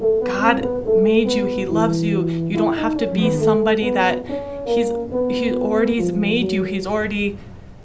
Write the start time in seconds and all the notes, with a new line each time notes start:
0.00 A3
0.21 B3
0.39 C4
0.61 B3
0.85 A3
1.24 B3
1.68 E3
2.54 E4
2.76 D#4
2.95 C#4
3.21 B3
3.39 A3
3.81 B3
4.28 C#4
4.66 A#3
5.11 B3
5.98 F3
6.40 F#3